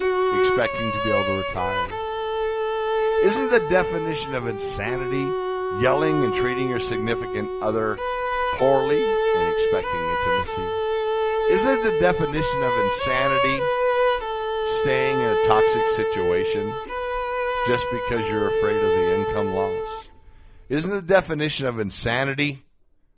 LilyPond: \new Staff \with { instrumentName = "violin" } { \time 4/4 \tempo 4 = 96 fis'4 cis''4. b'8 a'4~ | a'2. g'8. fis'16~ | fis'1~ | fis'8. b'4 a'2 b'16~ |
b'8. a'2. b'16~ | b'8. cis''4 b'4 a'4~ a'16~ | a'2. b'4~ | b'4 a'2. | }